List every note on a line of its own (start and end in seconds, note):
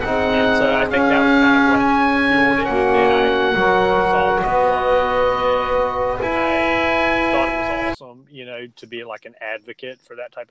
0.00 0.91 C4
0.00 0.91 D#4
0.00 2.67 G#4
0.00 0.88 F#5
0.90 3.55 C#4
0.90 2.67 C#4
0.90 1.78 F5
1.79 2.64 G#5
2.64 3.54 A#3
2.64 3.56 F#4
2.64 4.41 F#5
3.54 4.42 F#3
3.54 6.19 F#4
3.54 4.43 A#4
4.42 6.20 B3
4.42 7.95 B4
4.42 6.18 D#5
6.21 7.95 E4
6.21 7.95 G#5